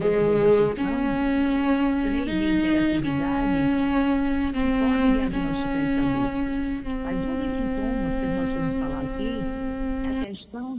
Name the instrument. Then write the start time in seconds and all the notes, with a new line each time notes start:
viola
0.00 G#3
0.77 C#4
2.26 D#4
3.03 C#4
4.53 C4
5.32 C#4
6.83 C4